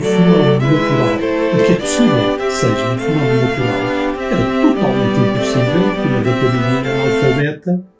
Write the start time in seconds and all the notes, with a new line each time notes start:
0.00 F#3 A3 A4 D5
0.59 G#3 E4 B4 E5
1.20 A3 A4 C5
1.79 B3 D4 G4 D5
2.38 C4 E5
2.97 A3 A4 F5
3.57 B3 D4 G4
4.14 C4 E5
4.75 G3 B3 D5
5.36 A3 C4
5.65 B3 D4
5.95 G3 B3
6.24 C4 E5
6.55 B3
6.82 A3 A4 F5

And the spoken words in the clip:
fenómeno natural, o que é possível que seja um fenómeno natural, era totalmente impossível que uma rapariguinha analfabeta